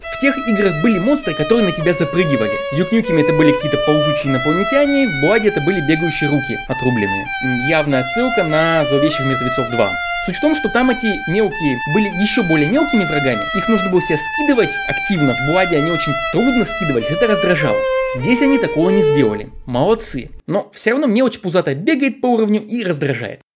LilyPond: \new Staff \with { instrumentName = "violin" } { \time 4/4 \tempo 4 = 99 e''2 dis''4 cis''4~ | cis''4 b'4 d''4 e''4 | fis''4 g''2 a''4 | g''4 f''4 e''8 d''8 e''4 |
f''4 g''2 a''4 | g''4 f''4 e''4 a''4 | g''4 f''4 e''4 f''8 e''8 | d''4 c''4 ais'4 a'4 | }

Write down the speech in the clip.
В тех играх были монстры, которые на тебя запрыгивали. В Duke Nukem это были какие-то ползучие инопланетяне, в Бладе это были бегающие руки, отрубленные. Явная отсылка на Зловещих Мертвецов 2. Суть в том, что там эти мелкие были еще более мелкими врагами. Их нужно было себя скидывать активно. В Бладе они очень трудно скидывались, это раздражало. Здесь они такого не сделали. Молодцы. Но все равно мелочь пузатая бегает по уровню и раздражает.